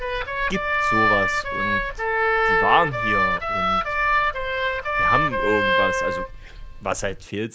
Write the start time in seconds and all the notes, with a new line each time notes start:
0.00 B4
0.26 C#5
0.53 D5
1.44 C#5
1.98 A4
2.92 D5
3.40 E5
3.85 D5
4.34 C5
4.84 D5
5.31 C5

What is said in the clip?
gibt sowas und die waren hier und wir haben irgendwas. Also, was halt fehlt,